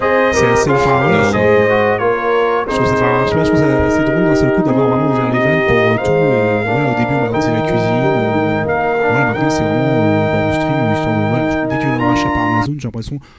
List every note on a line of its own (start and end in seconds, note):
0.00 0.65 C4
0.00 0.34 G#4
0.00 0.33 C5
0.00 0.67 D#5
0.33 0.67 G4
0.33 0.65 A#4
0.65 1.33 C#4
0.65 1.00 F4
0.65 0.99 G#4
0.65 1.32 F5
1.00 1.32 G4
1.00 1.33 A#4
1.32 1.99 G#3
1.32 1.66 G#4
1.32 2.00 C5
1.32 1.98 D#5
1.69 1.99 F#4
1.98 2.66 A#3
1.98 2.66 F4
1.98 2.66 A#4
1.98 2.65 C#5
2.66 3.01 C4
2.66 6.66 D#4
2.66 3.99 G#4
2.66 3.30 C5
3.01 3.34 C#4
3.30 4.65 D#4
3.30 4.64 A#4
4.02 4.65 G4
4.65 5.65 C4
4.65 5.31 G#4
4.65 5.32 G#4
5.32 5.98 G4
5.32 5.97 D#5
5.67 6.00 A#3
5.97 6.63 G#3
5.97 6.64 C5
5.97 7.31 F5
6.63 7.30 A#3
6.63 7.31 D4
6.63 12.66 A#4
7.31 7.67 D#3
7.31 8.98 D#4
7.31 8.66 G5
7.67 8.00 F3
8.01 8.31 G3
8.31 8.64 D#3
8.65 9.32 A#3
8.65 9.33 F5
9.01 9.35 D4
9.33 11.32 D#3
9.33 11.99 D#4
9.33 11.67 G5
11.32 11.98 D#4
11.69 11.99 G#5
11.99 12.66 D4
11.99 12.66 F4
11.99 12.65 A#5